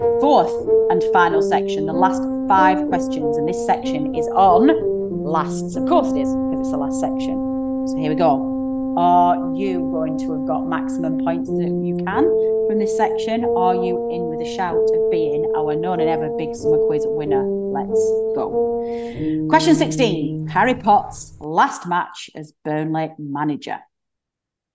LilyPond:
\new Staff \with { instrumentName = "tuba" } { \time 4/4 \tempo 4 = 94 ais4 a4 g4 c'4 | d'8 c'8 ais4 c'8 ais8 a8 g8 | f4 c'2.~ | c'1~ |
c'2 f4 a4~ | a4 ais2 a4~ | a4 ais4 a4 g4 | a4 ais4 dis2 | }